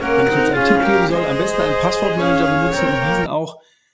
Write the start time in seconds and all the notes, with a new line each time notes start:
0.00 A#3 C#4 A#4 F#5
0.28 C4 D#4
0.52 C#4 F4 G#4 F5
0.81 G4 A#4
1.08 G#3 G#4 C5 D#5
2.17 C#4 C#5 F5
2.71 C4 A#4 G5
2.99 A#3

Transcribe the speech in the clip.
wenn ich jetzt einen Tipp geben soll, am besten einen Passwortmanager benutzen und diesen auch